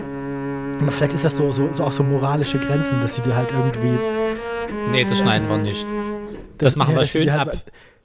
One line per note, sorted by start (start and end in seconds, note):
0.00 2.42 C#3
2.45 3.09 C#4
3.09 3.74 A#3
3.74 4.36 A3
4.36 4.68 A#3
4.70 5.01 G#3
5.01 5.33 G3
5.33 5.66 D#3
5.69 6.33 G#3